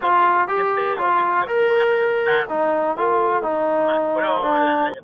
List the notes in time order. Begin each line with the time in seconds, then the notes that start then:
0.01 F4
0.48 G4
0.97 F4
1.47 A#4
2.49 D#4
2.97 F4
3.42 D#4
4.42 D4